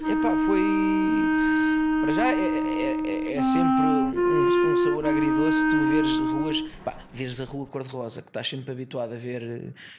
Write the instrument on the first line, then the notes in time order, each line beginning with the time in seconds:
clarinet
0.00 D#4
3.33 C4
4.13 F4
5.00 D#4